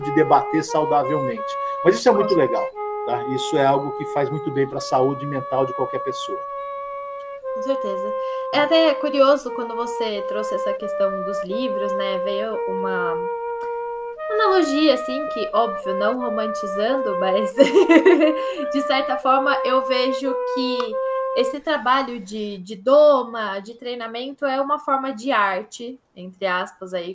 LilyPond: \new Staff \with { instrumentName = "saxophone" } { \time 4/4 \tempo 4 = 89 gis'4 ais'8 c''8 cis''4 c''4 | gis'2. cis''4~ | cis''2. c''4~ | c''2 ais'4 c''4 |
d''4 c''4. ais'4.~ | ais'4 dis''2 d''8 c''8 | d''4 c''4 ais'4 c''8 d''8~ | d''8 c''4. b'4 c''4 | }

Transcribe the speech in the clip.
de debater saudavelmente. Mas isso é muito legal, tá? Isso é algo que faz muito bem para a saúde mental de qualquer pessoa. Com certeza. É até curioso quando você trouxe essa questão dos livros, né? Veio uma analogia, assim, que, óbvio, não romantizando, mas de certa forma eu vejo que esse trabalho de, de doma, de treinamento, é uma forma de arte, entre aspas, aí,